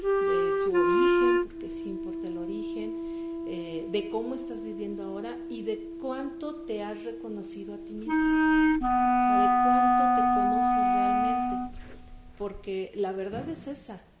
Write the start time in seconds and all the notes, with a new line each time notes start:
0.00 G4
0.71 F4
1.44 E4
8.06 D#4
8.79 B3